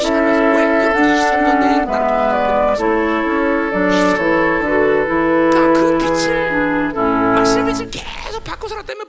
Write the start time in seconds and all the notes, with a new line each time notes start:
0.00 C#4 E4 A4 E5
0.93 D4 F#5
1.39 C#4
1.83 G#3 B3 B4 E5
2.32 D5
2.77 A3 E4 A4 C#5
3.25 C#4
3.71 F#3 D4 D5
4.16 E3 E4 C#5
4.59 D3 B4
4.66 F#4
5.06 E3 E4
6.01 G#4
6.50 D4
6.92 A2 C#4 E4 A4